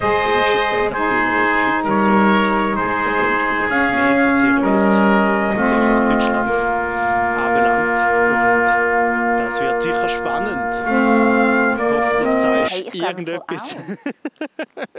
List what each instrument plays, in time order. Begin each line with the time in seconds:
0.00 double bass G#3, saxophone G#4, oboe C5, trumpet D#5
0.92 saxophone D#4, oboe G#4, trumpet C5
1.83 double bass G3, oboe A#4, trumpet C#5
2.76 double bass G#3, oboe G#4, trumpet C5
3.69 double bass C#4, saxophone C#4, trumpet F5
4.61 double bass G3, oboe A#4, trumpet D#5
5.55 double bass A3, saxophone C4, oboe F4
6.45 saxophone A#3, double bass A#3, trumpet D5
10.84 double bass A3, saxophone C4, trumpet F5
11.76 double bass A#3, saxophone A#3, trumpet D5
12.22 saxophone C4, trumpet D#5